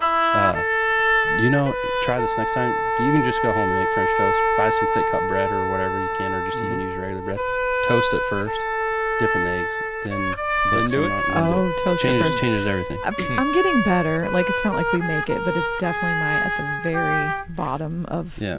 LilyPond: \new Staff \with { instrumentName = "oboe" } { \time 4/4 \tempo 4 = 110 e'4 a'2 b'4 | a'1~ | a'1~ | a'4. b'2 a'8~ |
a'2~ a'8 cis''8 d''4 | cis''4 b'2. | cis''2 b'4 ais'8 gis'8 | ais'4 gis'2 g'4 | }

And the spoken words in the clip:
uh, do you know? Try this next time. Do you even just go home and make French toast? Buy some thick cut bread or whatever you can, or just Mm-hmm. even use regular bread. Toast it first, dip in eggs, then put Then do some it? on then Oh, do it. toast it changes, first. Changes everything. I'm, I'm getting better. Like it's not like we make it, but it's definitely my at the very bottom of Yeah.